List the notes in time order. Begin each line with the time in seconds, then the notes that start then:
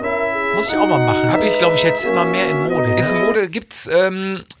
0.00 C#4 E4 A#4 E5
0.32 G#4
0.67 D#4 F#4 F#5
1.32 G#3 B4 E5
1.99 A#3 C#4 F#4
2.68 B3 D#4 D#5
3.04 E4 G#4